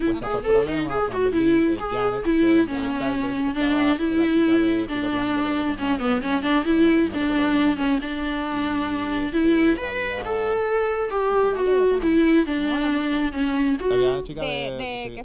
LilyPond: \new Staff \with { instrumentName = "viola" } { \time 4/4 \tempo 4 = 135 e'8 gis'8 a'8 dis'8 gis'8 fis'8 e'4 | gis'4 e'4 cis'2 | d'4 e'2 d'4~ | d'4 cis'8 b8 cis'8 d'8 e'4 |
d'4. cis'8 d'2~ | d'4 e'4 b'4 a'4~ | a'4 g'4 fis'4 e'4 | d'2 cis'4 fis'4 | }